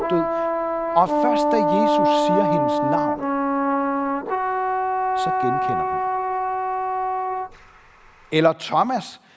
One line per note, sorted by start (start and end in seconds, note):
0.00 1.06 E4
1.06 3.18 D4
3.18 4.25 C#4
4.30 7.51 F#4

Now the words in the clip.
død. Og først da Jesus siger hendes navn, så genkender hun ham. Eller Thomas,